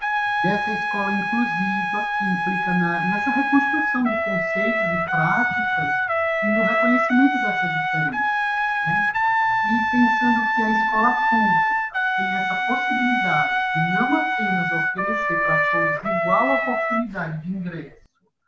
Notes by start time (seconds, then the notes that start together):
0.00 G#5
4.05 E5
5.07 F#5
6.08 E5
7.09 F#5
8.12 G#5
9.13 A5
11.93 F#5
14.96 D5
16.04 E5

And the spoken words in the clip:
Dessa escola inclusiva, que implica na, nessa reconstrução de conceitos e práticas e no reconhecimento dessa diferença. Né? E pensando que a escola pública tem essa possibilidade de não apenas oferecer para todos igual oportunidade de ingresso,